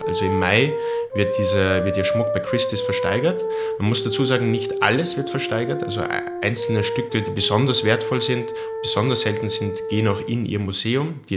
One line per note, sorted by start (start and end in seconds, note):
0.00 0.53 A4
0.55 1.09 A#4
1.10 1.64 C5
1.64 2.45 D5
2.45 2.71 C5
2.71 3.26 B4
3.26 3.80 A4
3.83 4.91 G4
4.91 6.55 F4
6.55 7.09 A#4
7.09 7.36 A4
7.38 7.64 G#4
7.64 10.36 A4